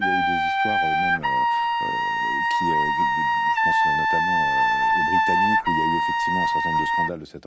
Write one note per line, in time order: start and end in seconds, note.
0.00 1.18 G5
1.22 3.55 A#5
3.55 5.61 A5
5.65 7.10 A#5